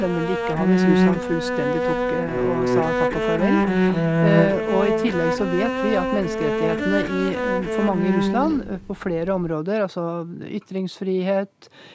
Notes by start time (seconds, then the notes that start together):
0.00 A#3
0.57 F#3
1.13 B3
2.27 B2
2.83 B3
3.13 A3
3.39 G3
3.67 F#3
3.93 E3
4.50 A3
5.12 B3
5.38 C4
6.22 A3
6.78 D4
7.07 C#4
7.33 B3
7.65 A3
7.92 G3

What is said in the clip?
Den ville de ikke ha hvis Russland fullstendig tok og sa takk og farvel. Og i tillegg så vet vi at menneskerettighetene i, for mange i Russland på flere områder, altså ytringsfrihet,